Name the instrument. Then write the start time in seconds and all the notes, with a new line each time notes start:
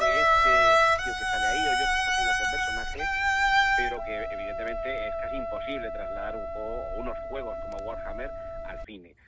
violin
0.00 E5
0.98 F#5
2.98 G5
3.96 E5